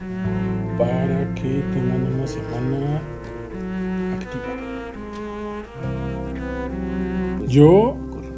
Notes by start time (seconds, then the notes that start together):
0.00 F#3
0.69 F3
1.42 F#3
2.11 D#3
2.80 A#2
3.53 F#3
4.24 B3
4.58 A#3
4.95 G#3
5.64 A#3
6.39 B3
6.70 F#3